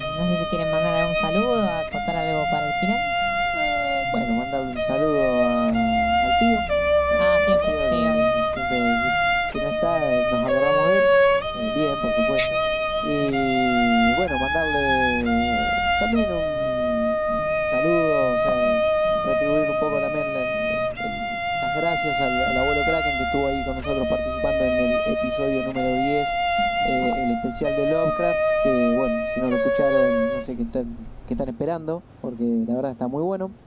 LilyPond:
\new Staff \with { instrumentName = "violin" } { \time 4/4 \tempo 4 = 63 dis''2 f''2~ | f''4 dis''4 f''4 d''4 | dis''4 f''4 dis''4 cis''4 | dis''2 f''4 gis''4 |
f''4 dis''2.~ | dis''2 f''2~ | f''4 dis''2 f''4~ | f''4 dis''2 cis''4 | }